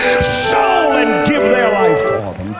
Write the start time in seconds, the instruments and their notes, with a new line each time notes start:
0.00 tuba B3, trombone B4, horn D5, trumpet G5
0.43 tuba C#4, trombone A4, horn E5
0.89 tuba D4, trumpet F#5
1.09 horn D5
1.32 tuba G3, trombone B4, trumpet E5
1.77 tuba A3, trombone A4, horn C#5
2.03 trombone G4